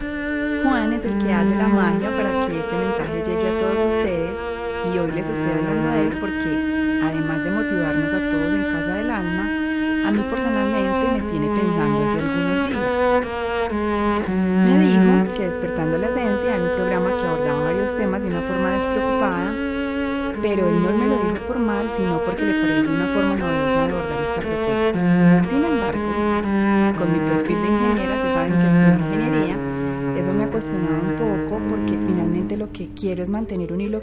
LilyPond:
\new Staff \with { instrumentName = "cello" } { \time 4/4 \tempo 4 = 59 d'4 g4 c'8 ais8 a4 | ais4 dis4 dis'4 d'4~ | d'4 dis'4 c'4 gis4 | cis'8 b8 ais8 gis8 fis4 b4~ |
b2 c'4 cis'4 | gis4 ais4 dis'8 cis'8 c'8 ais8 | a8 f8 ais8 gis8 g8 dis8 gis8 c'8 | f8 dis8 cis4 dis4 gis,4 | }